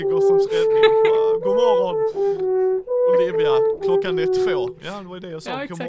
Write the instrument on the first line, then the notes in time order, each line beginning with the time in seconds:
horn
0.00 G4
0.47 A4
1.41 B4
1.89 A4
2.14 G4
2.35 F#4
2.86 B4
3.30 A4
3.80 G4
4.04 F#4